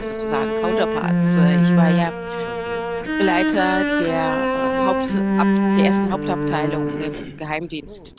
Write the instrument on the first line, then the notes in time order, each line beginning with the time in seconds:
cello
0.00 A3
1.02 F3
2.03 A#3
3.05 D#4
3.54 D4
4.05 C4
5.09 G3
6.12 D3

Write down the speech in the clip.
sozusagen, Counterparts. Äh, ich war ja Leiter der, Haupt, der ersten Hauptabteilung im Geheimdienst